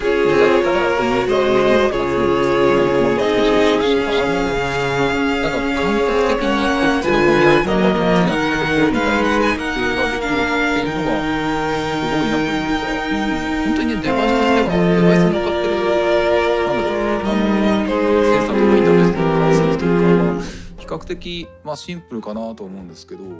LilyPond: <<
  \new Staff \with { instrumentName = "violin" } { \time 4/4 \tempo 4 = 94 cis''2 dis''4 cis''4~ | cis''4 dis''4 f''2~ | f''2 fis''4 gis''4 | dis''4 fis''4 f''8 fis''16 gis''16 fis''4 |
f''4 g''2.~ | g''2 f''4 dis''4 | d''2. dis''4 | c''4 gis'4 ais'4 gis'4 | }
  \new Staff \with { instrumentName = "violin" } { \time 4/4 gis'4 ais'4 c''4 gis'4~ | gis'1~ | gis'4 cis''2 b'4 | ais'2 b'4 ais'4~ |
ais'1~ | ais'2 c''4 a'4 | ais'1 | gis'4 c'4 g'4 f'4 | }
  \new Staff \with { instrumentName = "viola" } { \time 4/4 f'4. fis'4. f'4~ | f'4 dis'4 cis'2~ | cis'4 gis'4 cis'4 f'4 | ais4 dis'2. |
d'4 dis'2.~ | dis'2 c'4 f'4~ | f'2. dis'4~ | dis'4 f'4 c'2 | }
  \new Staff \with { instrumentName = "cello" } { \time 4/4 cis'8 c'8 ais4 gis4 cis4~ | cis4 c'4 cis'4 cis4 | cis'4. c'8 ais4 d4 | fis8 f8 dis4 gis4 ais4~ |
ais4 dis2. | dis'2 a4 f4 | ais2~ ais8 gis8 g4 | gis4 g8 f8 e4 f4 | }
>>